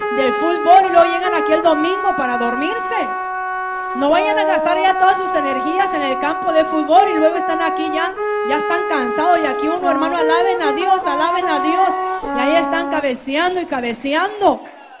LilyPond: \new Staff \with { instrumentName = "trombone" } { \time 4/4 \tempo 4 = 147 gis'2 fis'4 gis'4 | fis'1~ | fis'2 dis'2 | fis'1~ |
fis'4 gis'4 fis'2 | gis'1 | cis'4 ais'4 gis'8 fis'8 f'4 | fis'2 cis'2 | }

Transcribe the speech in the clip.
del fútbol y luego llegan aquí el domingo para dormirse. No vayan a gastar ya todas sus energías en el campo de fútbol y luego están aquí ya, ya están cansados y aquí uno, hermano, alaben a Dios, alaben a Dios. Y ahí están cabeceando y cabeceando.